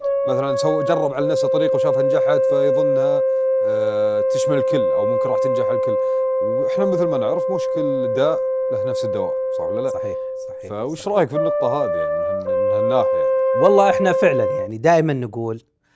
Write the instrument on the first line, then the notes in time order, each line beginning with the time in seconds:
horn
0.00 C#5
1.16 C5
11.33 D5
12.45 C5